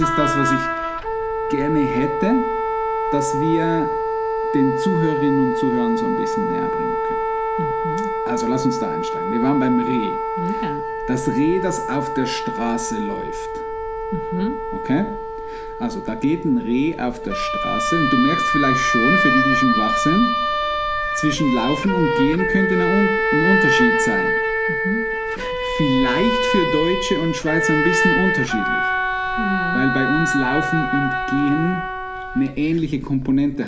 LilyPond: \new Staff \with { instrumentName = "oboe" } { \time 4/4 \tempo 4 = 59 e'4 a'2.~ | a'1~ | a'1~ | a'1~ |
a'4 d''2.~ | d''4 c''8 ais'8 a'2~ | a'4 b'2 a'4 | fis'1 | }